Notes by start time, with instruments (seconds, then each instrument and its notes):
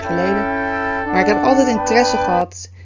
0.00 bassoon C#4, trombone E4, oboe A4, flute G5
1.03 trombone D4, bassoon D4, flute F#5
1.73 bassoon B3, oboe B4, flute G5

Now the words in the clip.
geleden. Maar ik heb altijd interesse gehad